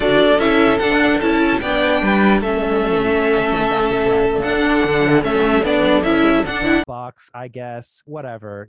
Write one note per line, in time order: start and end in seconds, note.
0.00 0.38 D4
0.00 0.37 F#4
0.00 1.60 A4
0.00 0.39 D5
0.38 0.78 C#4
0.38 0.80 E4
0.38 0.78 E5
0.78 1.20 D4
0.78 1.21 D4
0.78 1.18 F#5
1.21 1.61 C#4
1.21 1.61 E4
1.21 1.59 A5
1.59 2.01 B3
1.59 2.02 D5
1.59 2.40 G5
1.66 2.44 D4
2.02 2.41 G3
2.02 2.40 B4
2.40 4.42 A3
2.40 4.44 C#4
2.40 6.83 A4
2.40 4.41 E5
4.41 4.84 D4
4.41 5.21 D4
4.41 5.22 F#5
4.84 5.23 D3
5.21 5.62 A3
5.21 5.61 C#4
5.21 5.64 E5
5.62 6.03 B3
5.62 6.04 D4
5.62 6.03 D5
6.03 6.43 C#4
6.03 6.44 E4
6.03 6.43 E5
6.45 6.84 D4
6.45 6.64 D4
6.45 6.84 F#5
6.64 6.84 E4